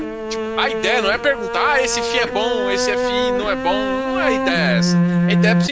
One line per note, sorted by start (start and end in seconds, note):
0.00 1.13 A3
1.14 2.27 A#3
2.28 3.41 B3
3.45 4.54 C4
4.54 5.67 F3